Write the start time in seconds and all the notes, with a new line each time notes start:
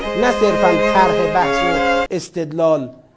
0.00 G#3 G#4 C5 D#5
1.38 C#4 C#5 F5
1.73 C5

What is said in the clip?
نه صرفا طرح بحث و استدلال